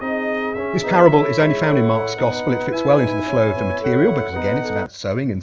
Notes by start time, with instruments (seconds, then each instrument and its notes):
0.00 tuba C4, trombone D#4, horn G#4, trumpet D#5
0.54 tuba C#4, trombone C#4, trumpet E5
0.82 tuba B3, trombone D#4
1.08 tuba A3, trombone E4, horn C#5
1.39 tuba G#3
1.64 tuba A3, trumpet F#5
2.15 tuba B3, trombone D#4, horn B4
2.70 trombone E4, tuba E4, trumpet G#5
2.98 tuba D#4
3.24 tuba C#4, horn C#5
3.55 tuba B3
3.80 tuba A3, trumpet F#5
4.32 tuba B3, trombone D#4, horn B4
4.61 horn A4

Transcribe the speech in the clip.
This parable is only found in Mark's gospel. It fits well into the flow of the material because, again, it's about sowing and